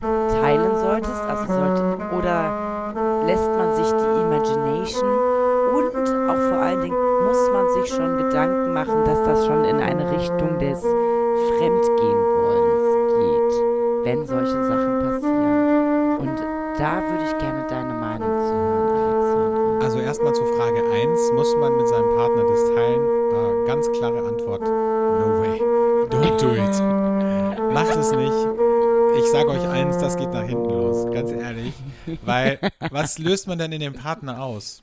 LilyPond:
\new Staff \with { instrumentName = "bassoon" } { \time 4/4 \tempo 4 = 61 a4 gis8 fis8 gis4 a4~ | a4 b4 c'4 b4 | c'4 a4 f4 ais4~ | ais2~ ais8 c'4 d'8~ |
d'8 dis'2 a4.~ | a8 ais2.~ ais8~ | ais4 a4 ais8 a8 g4 | a4 ais4 f4 ais,4 | }